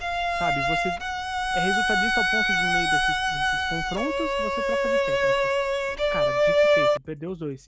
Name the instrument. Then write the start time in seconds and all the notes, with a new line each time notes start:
violin
0.00 F5
0.99 F#5
3.96 C#5
5.98 D5